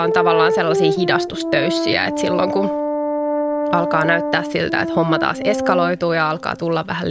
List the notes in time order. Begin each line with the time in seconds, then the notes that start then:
0.00 A4
0.64 G4
0.95 F4
1.32 E4
1.97 D4
4.64 E4
5.30 C4